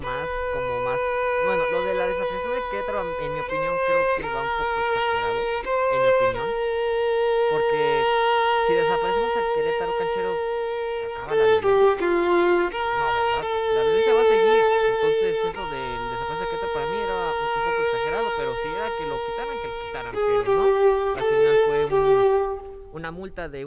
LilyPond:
\new Staff \with { instrumentName = "violin" } { \time 4/4 \tempo 4 = 85 b'1~ | b'4 c''4 ais'2 | c''4 ais'2.~ | ais'1 |
a'8 g'8 f'4 ais'4 a'4~ | a'2 ais'2~ | ais'1~ | ais'8 gis'8 g'4 a'4 g'4 | }